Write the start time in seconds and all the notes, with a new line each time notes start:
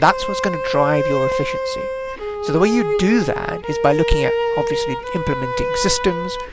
0.00 C5
2.19 G#4
3.62 A#4
5.02 B4